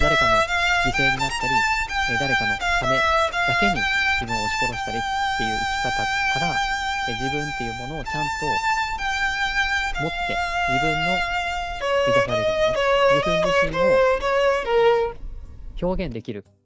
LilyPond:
\new Staff \with { instrumentName = "violin" } { \time 4/4 \tempo 4 = 127 e''4 f''4 g''8 a''16 ais''16 a''4 | g''4. f''8 e''4 f''4 | g''4 a''4 g''2~ | g''1~ |
g''4 a''2 g''4~ | g''4 f''2.~ | f''4 cis''4 dis''4 cis''4 | dis''8 cis''8 c''4 cis''4 ais'4 | }